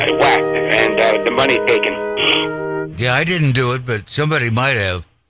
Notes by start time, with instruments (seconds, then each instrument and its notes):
0.00 tuba D#3, trombone A#3, horn G4
0.08 trumpet D#5
0.75 tuba G3, trombone D#4, horn A#4
1.46 tuba G#3, trumpet B4
1.83 horn G#4
2.18 tuba D#3, trumpet A#4
2.55 horn G4